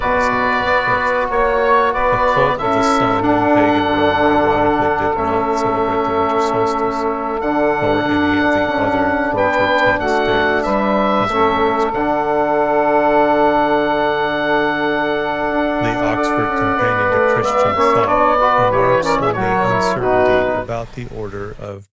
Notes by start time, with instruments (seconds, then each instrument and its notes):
0.00 bassoon B2, trombone F#4, saxophone B4, oboe D5
0.64 bassoon B3
1.29 bassoon A#3, saxophone C#5, oboe C#5
1.92 bassoon B3, saxophone B4, oboe D5
2.58 bassoon C#4, trombone E4, saxophone A4, oboe E5
3.21 bassoon D4, trombone D4, oboe F#5
3.86 bassoon D3
5.16 bassoon A3, trombone C#4, oboe E5
7.40 bassoon D3, trombone D4, oboe F#5
8.04 bassoon D4
8.67 bassoon C#4
9.33 bassoon B3, saxophone B4, oboe G5
9.98 bassoon A3, saxophone F#4, oboe F#5
10.62 bassoon G3, saxophone B4, oboe E5
11.28 bassoon A3, trombone C#4, saxophone A4
11.92 bassoon D3, trombone D4, oboe F#5
15.51 bassoon D4
16.13 trombone A4, saxophone D5
16.47 bassoon C#4
16.77 bassoon B3, trombone B4
17.08 bassoon A3
17.40 bassoon G#3, trombone B3, oboe E5
17.73 bassoon A#3, trombone C#4, saxophone C#5
18.05 bassoon B3, trombone D4, oboe D5
18.38 trombone F#4, saxophone B4
18.70 bassoon E3, trombone G4, oboe C#5
19.01 trombone C#4, saxophone A#4, oboe D5
19.19 saxophone G#4, oboe E5
19.32 bassoon F#3, trombone F#4, oboe C#5
19.38 saxophone A#4
19.69 trombone E4
19.96 bassoon B2, trombone D#4, saxophone F#4, oboe B4